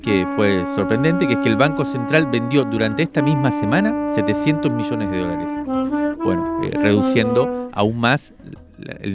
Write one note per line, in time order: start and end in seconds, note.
0.00 3.08 C#4
3.12 5.66 D4
5.66 5.89 C4
5.89 6.14 D4
6.16 6.67 E4
6.70 6.94 D4
6.94 7.20 C4
7.20 7.71 B3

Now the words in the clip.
que fue sorprendente, que es que el Banco Central vendió durante esta misma semana 700 millones de dólares. Bueno, eh, reduciendo aún más el